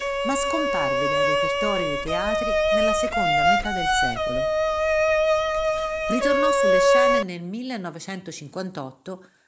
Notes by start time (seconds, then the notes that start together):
0.00 C#5
2.07 D#5
3.11 F5
3.64 F#5
4.16 D#5
6.20 C#5